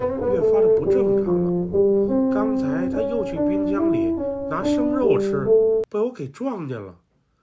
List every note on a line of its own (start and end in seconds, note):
0.00 0.20 C4
0.21 0.39 B3
0.39 0.81 A3
0.85 1.26 G3
1.26 1.68 F3
1.72 2.08 G3
2.08 2.92 C4
2.93 3.35 C#4
3.36 3.77 D4
3.77 4.17 E4
4.17 4.59 C#4
4.62 5.02 D4
5.02 5.44 G3
5.45 5.84 A3